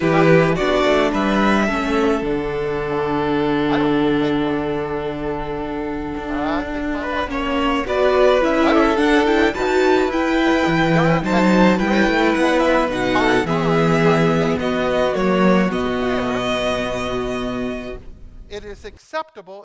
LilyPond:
<<
  \new Staff \with { instrumentName = "violin" } { \time 4/4 \tempo 4 = 107 b'4 d''4 e''2 | fis''1~ | fis''1~ | fis''2 d''4 e''4 |
fis''8 g''8 a''4 g''2 | a''4 g''4 fis''8 e''8 fis''4 | e''2 dis''4 cis''4 | dis''1 | }
  \new Staff \with { instrumentName = "violin" } { \time 4/4 g'4 fis'4 b'4 a'4~ | a'1~ | a'1~ | a'8 b'8 cis''4 b'4. a'8~ |
a'4 b'2. | c''4 b'2~ b'8 a'8 | gis'2 fis'2~ | fis'1 | }
  \new Staff \with { instrumentName = "viola" } { \time 4/4 e'4 d'2 cis'4 | d'1~ | d'1~ | d'4 cis'4 fis'4 e'4 |
d'8 e'8 fis'4 e'2 | dis'4 e'2 dis'4 | b2. ais4 | b1 | }
  \new Staff \with { instrumentName = "cello" } { \time 4/4 e4 b8 a8 g4 a4 | d1~ | d2. d'4~ | d'4 ais4 b4 cis'4 |
d'4 dis'4 e'4 e4 | fis4 g8 a8 b4 b,4 | e2 b4 fis4 | b,1 | }
>>